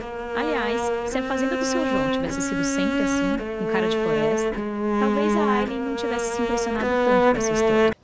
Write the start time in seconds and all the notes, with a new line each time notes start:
0.00 A#3
1.11 C4
2.29 C#4
3.39 A3
4.55 G#3
5.67 A#3
6.81 B3
7.35 A3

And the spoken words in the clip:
Aliás, se a fazenda do seu João tivesse sido sempre assim, com cara de floresta, talvez a Aileen não tivesse se impressionado tanto com essa história.